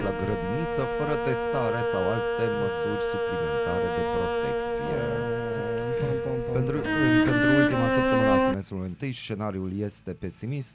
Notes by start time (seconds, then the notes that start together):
0.00 A#3
6.84 D#4
7.29 D4
7.71 C4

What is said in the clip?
la grădiniță fără testare sau alte măsuri suplimentare de protecție. Pentru, în, pentru ultima săptămână a semestrului întâi, scenariul este pesimist.